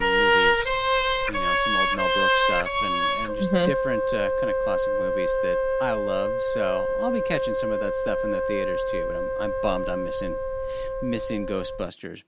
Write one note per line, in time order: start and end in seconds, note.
0.00 0.65 A#4
0.65 1.31 C5
1.33 1.98 C#5
1.98 2.63 C5
2.64 3.28 C#5
3.28 11.85 C5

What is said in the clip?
movies you know, some old Mel Brooks stuff and, and just Mhm. different uh, kind of classic movies that I love. So I'll be catching some of that stuff in the theaters too. But I'm I'm bummed I'm missing missing Ghostbusters.